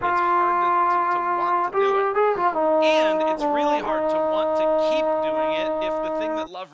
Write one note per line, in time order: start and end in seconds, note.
0.01 1.71 F4
1.73 2.15 G4
2.15 2.36 G#4
2.36 2.53 F4
2.53 3.38 D#4
3.38 3.81 D4
3.85 6.47 D#4